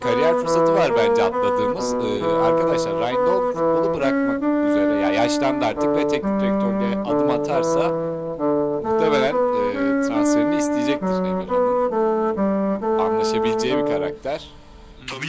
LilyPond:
\new Staff \with { instrumentName = "bassoon" } { \time 4/4 \tempo 4 = 136 b4 e4 ais4 b4 | b,4 e2 b4 | e4 cis'4 d'2~ | d'4 d4 g2 |
d4 e2 d4 | a4 b4 cis'4 d'4~ | d'4 fis4 b4 a4 | g4 a2 d4 | }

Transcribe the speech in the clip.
kariyer fırsatı var bence atladığımız. Ee, arkadaşlar Ryan Dong futbolu bırakmak üzere ya yaşlandı artık ve teknik direktörlüğe adım atarsa muhtemelen e, transferini isteyecektir Emirhan'ın. Anlaşabileceği bir karakter. Tabii